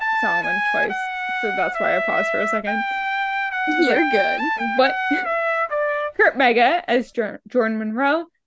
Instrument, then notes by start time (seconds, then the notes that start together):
trumpet
0.00 A5
0.43 G#5
0.89 F#5
1.74 E5
2.65 G5
3.51 F#5
3.95 G5
4.38 A5
4.58 G5
4.83 F#5
5.25 E5
5.69 D5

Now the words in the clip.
Solomon twice, so that's why I paused for a second. You're good. What? Kurt Mega as Jordan Monroe,